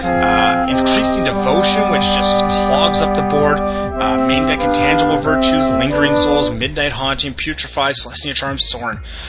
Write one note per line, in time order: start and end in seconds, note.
0.00 0.66 F3
0.00 1.30 C4
0.00 0.67 G#4
0.00 0.66 F5
0.66 1.31 C3
0.66 6.54 G4
0.66 1.30 D#5
1.30 3.91 G3
1.30 3.93 B3
1.30 3.90 D5
3.90 4.58 C4
3.90 4.55 C4
3.90 4.55 E5
4.55 5.21 B3
4.55 5.24 D4
4.55 5.22 F5
5.22 5.87 C4
5.22 5.88 C4
5.22 5.88 E5
5.88 6.54 B3
5.88 6.54 D4
5.88 6.53 D5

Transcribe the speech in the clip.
Uh, increasing Devotion, which just clogs up the board. Uh, main deck Intangible Virtues, Lingering Souls, Midnight Haunting, Putrefy, Selesnya Charm, Sorin.